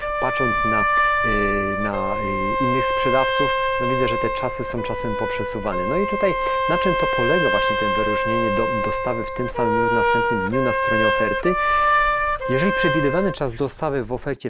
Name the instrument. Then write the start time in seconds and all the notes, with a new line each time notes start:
oboe
0.00 D5
1.92 C5
4.76 B4
5.70 C5
9.54 A#4
10.52 C5
11.43 D5
12.39 C5